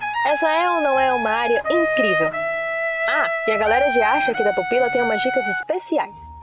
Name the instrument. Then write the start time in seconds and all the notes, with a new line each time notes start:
trumpet
0.00 G#5
0.14 A#5
0.29 G#5
1.64 D#5
2.32 E5
3.65 G5
4.33 F#5